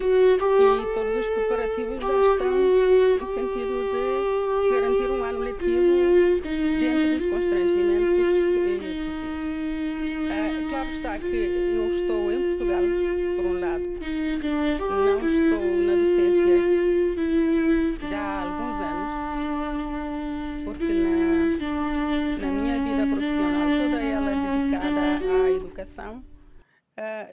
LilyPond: \new Staff \with { instrumentName = "viola" } { \time 4/4 \tempo 4 = 75 fis'8 g'8 a'4. g'8 fis'4 | g'2. f'4 | dis'4 f'2 dis'4~ | dis'2 f'2~ |
f'4. dis'8 d'8 g'8 e'8 f'8~ | f'4. e'4 d'4.~ | d'2 e'4 d'4 | cis'4 d'4 cis'4 d'8 fis'8 | }